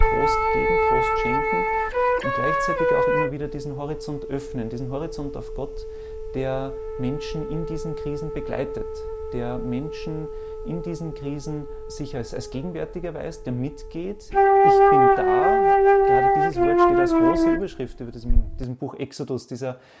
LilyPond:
\new Staff \with { instrumentName = "flute" } { \time 4/4 \tempo 4 = 109 a'2.~ a'8 b'8 | cis''4 b'4 a'2~ | a'1~ | a'1~ |
a'1~ | a'1~ | a'2 g'4. fis'8 | g'2 f'4 e'4 | }